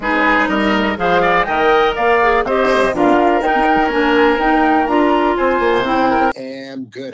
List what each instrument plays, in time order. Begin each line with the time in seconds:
0.00 bassoon G#3, clarinet D#4, oboe G#4, flute B4
0.48 bassoon G3, oboe A#4, flute D#5
0.96 bassoon F3, clarinet G#4, oboe C5, flute F5
1.21 oboe D5
1.44 bassoon D#3, clarinet A#4, oboe D#5, flute G5
1.95 bassoon A#3, oboe D5, flute F5
2.21 clarinet G#4
2.44 bassoon C4, clarinet G4, oboe C5, flute D#5
2.93 bassoon D4, clarinet F4, oboe A#4, flute F5
3.41 bassoon D#4, clarinet D#4, flute G5
3.90 bassoon A#3, clarinet D4, flute G#5
4.37 bassoon D#4, clarinet D#4, flute G5
4.86 bassoon D4, clarinet F4, flute A#5
5.36 bassoon C4, oboe C5, flute G#5
5.59 bassoon A#3
5.83 bassoon C4, clarinet E4, flute G5
6.09 oboe A#4